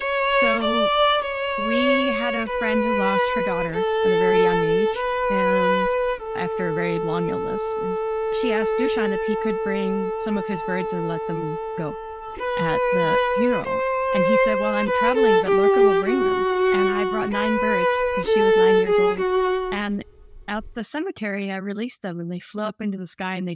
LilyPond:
\new Staff \with { instrumentName = "violin" } { \time 4/4 \tempo 4 = 97 cis''4 d''4 cis''2 | b'2 a'2 | b'2 a'2~ | a'1~ |
a'1 | b'2 c''2 | b'8 a'8 g'4 fis'2 | b'4. a'4 gis'8 fis'4 | }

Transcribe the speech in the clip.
so we had a friend who lost her daughter at a very young age, and after a very long illness, and she asked Dushan if he could bring some of his birds and let them go at the funeral. And he said, Well, I'm traveling, but Lorca will bring them. And I brought nine birds because she was nine years old. And at the cemetery, I released them and they flew up into the sky and they